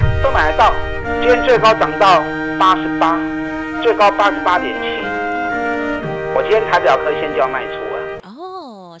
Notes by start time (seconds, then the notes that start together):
0.00 D#4 G4 A#4 D#5
1.03 A#3 D4 F5
1.49 D#4 G5
1.56 D#3
3.46 D#4
3.71 F5
4.01 G5
4.20 D4
4.48 C4 C5
4.73 A#3
5.01 G#3 F5
5.51 A#3 D4 A#4
5.77 D#5
6.02 D#3 A#3 G4